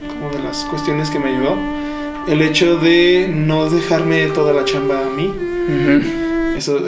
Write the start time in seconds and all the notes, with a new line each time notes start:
0.00 D4
3.58 G4
5.37 F4
6.02 E4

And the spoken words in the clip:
como de las cuestiones que me ayudó. El hecho de no dejarme toda la chamba a mí. Eso,